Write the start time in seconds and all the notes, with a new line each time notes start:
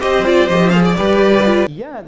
0.00 C4 G4 C5 D#5
0.24 F4 D5
0.48 F3 G4 D#5
0.69 G#4 F5
0.83 D5
0.96 G3 G4 B4
1.45 F4